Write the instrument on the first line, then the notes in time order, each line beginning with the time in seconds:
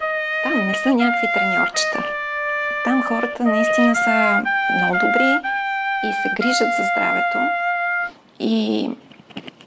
trumpet
0.00 D#5
0.99 F5
1.73 D#5
1.93 D5
3.44 D#5
3.94 F5
4.44 G5
4.92 F5
5.42 G5
6.39 F5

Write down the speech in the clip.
там не са някакви треньорчета. Там хората наистина са много добри и се грижат за здравето. И,